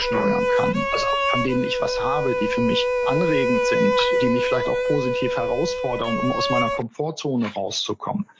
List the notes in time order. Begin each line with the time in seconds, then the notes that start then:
0.00 B4
0.74 C#5
1.47 B4
6.03 C#5